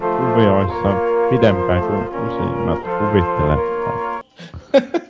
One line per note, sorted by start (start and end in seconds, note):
0.00 0.68 F3
0.00 0.69 A3
0.00 2.80 F4
0.00 0.69 C5
0.69 1.39 A#3
0.69 1.76 A#3
0.69 1.38 C#5
1.38 2.11 F3
1.38 2.08 C5
1.78 2.10 A3
2.10 2.82 A#2
2.10 2.81 C#4
2.10 2.83 A#4
2.83 3.53 F3
2.83 4.21 F4
2.83 3.53 A4
2.83 3.53 C5
3.53 4.21 A#3
3.53 4.21 A#4
3.53 4.21 C#5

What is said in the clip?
kuvioissa pidempään kuin useimmat kuvittelevat.